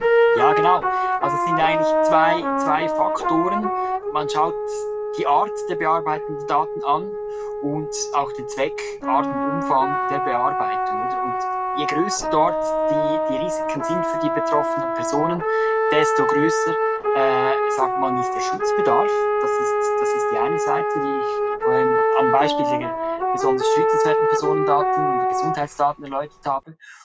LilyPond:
\new Staff \with { instrumentName = "trombone" } { \time 4/4 \tempo 4 = 75 ais'8 gis'8 fis'8 f'8 dis'4 cis'8 dis'8 | f'8 fis'8 gis'2.~ | gis'2.~ gis'16 cis'8.~ | cis'16 fis'2. dis'8.~ |
dis'4~ dis'16 e'2 a'8.~ | a'4~ a'16 gis'4 fis'4 gis'8.~ | gis'2. a'4 | d'8 e'8 fis'16 g'16 a'4 g'8 fis'4 | }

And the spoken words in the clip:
Ja, genau. Also es sind eigentlich zwei, zwei Faktoren. Man schaut die Art der bearbeitenden Daten an und auch den Zweck, Art und Umfang der Bearbeitung, oder? Und je größer dort die, die Risiken sind für die betroffenen Personen, desto größer, äh, sagt man, ist der Schutzbedarf. Das ist, das ist die eine Seite, wie ich vorhin am Beispiel der besonders schützenswerten Personendaten und der Gesundheitsdaten erläutert habe.